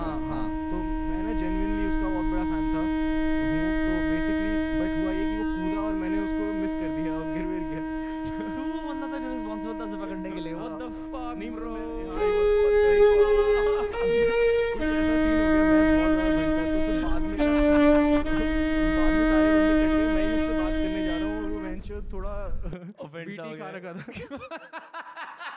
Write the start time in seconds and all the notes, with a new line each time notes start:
0.00 D#4
12.16 G#4
13.92 A#4
14.78 D#4
17.37 D4
18.24 D#4